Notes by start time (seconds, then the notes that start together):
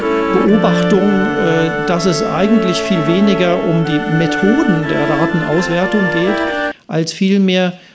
0.00 A3 C#4 E4 A4
0.26 G3
0.47 F3 D4 A4 D5
0.98 D3 F#5
1.93 A3 C#4 E5
3.83 D4 F#5
4.81 C#4 E4 A5
5.28 D4 F4
5.55 C4
5.78 A#3 D5
6.25 E4 G5
6.50 D4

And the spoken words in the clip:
Beobachtung, äh, dass es eigentlich viel weniger um die Methoden der Datenauswertung geht, als vielmehr